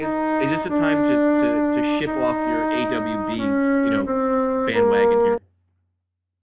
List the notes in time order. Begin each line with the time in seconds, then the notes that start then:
0.00 D#4
0.68 D4
2.05 D#4
3.37 C#4
4.05 C4
4.73 A#3